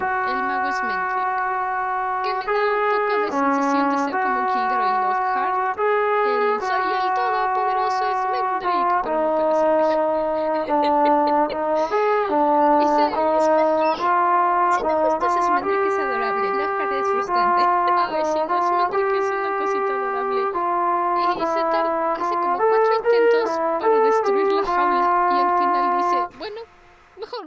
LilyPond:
\new Staff \with { instrumentName = "trombone" } { \time 4/4 \tempo 4 = 73 fis'2. gis'4 | cis'4 fis'2 gis'4 | fis'2~ fis'8 f'8 dis'4~ | dis'4 d'4 dis'8 gis'8 d'4 |
dis'4 f'4 dis'8 f'8 g'4~ | g'4 f'4 dis'8 f'8 g'4~ | g'4 f'4 e'4 f'8 a'8 | ais'8 e'8 a'8 g'8 f'2 | }